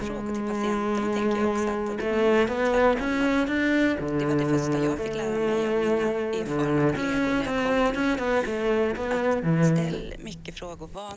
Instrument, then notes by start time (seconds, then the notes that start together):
cello
0.00 G#3
2.00 A3
2.47 B3
2.99 C#4
3.47 D4
4.00 D3
4.97 A3
6.45 D3
6.95 C#4
7.45 C4
7.94 C#4
8.18 B3
8.45 A3
8.95 B3
9.42 E3